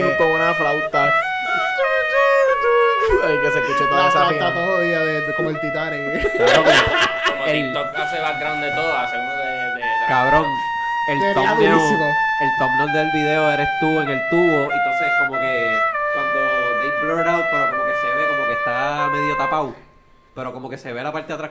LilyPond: \new Staff \with { instrumentName = "trumpet" } { \time 4/4 \tempo 4 = 98 dis''4. e''8 fis''4 dis''4 | cis''4 b'4 cis''4 dis''4~ | dis''4 e''2.~ | e''4 fis''2. |
a''4 ais''2 a''4~ | a''4 g''2 e''4 | f''4 e''4 d''2 | e''4 d''2 c''4 | }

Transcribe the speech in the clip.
En- con una flauta. Ay, que se escuche toda la esa plata fina. todo día de, de- como el Titanic. Claro que- Como El- TikTok hace background de todo, hace uno de. de, de Cabrón, el Sería thumbnail, durísimo. el thumbnail del video eres tú en el tubo. Entonces, como que cuando they blurred out, pero como que se ve como que está medio tapado. Pero como que se ve la parte de atrás.